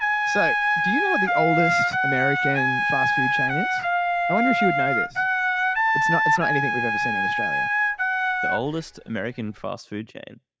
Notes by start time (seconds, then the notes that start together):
0.00 G#5
1.27 F5
1.91 F#5
2.55 G#5
3.49 F#5
3.82 F5
5.14 F#5
5.75 A5
6.40 G#5
7.98 F#5